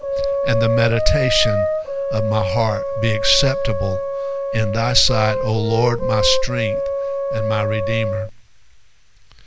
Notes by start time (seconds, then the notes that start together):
0.00 C#5
0.91 D#5
1.85 C#5
5.07 C5
5.53 A#4
5.99 C5
6.47 C#5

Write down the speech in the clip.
and the meditation of my heart be acceptable in thy sight, O Lord, my strength and my redeemer.